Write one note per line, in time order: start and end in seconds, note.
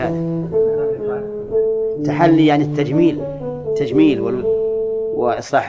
0.00 0.48 E3
0.51 0.97 A3
0.97 1.46 G#3
1.50 1.95 A3
1.95 2.91 D3
2.91 3.16 D4
3.18 3.40 C#4
3.40 3.64 B3
3.64 3.88 A3
3.90 4.39 G3
4.40 5.38 A3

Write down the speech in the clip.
هذا؟ التحلي يعني التجميل التجميل وال... وإصلاح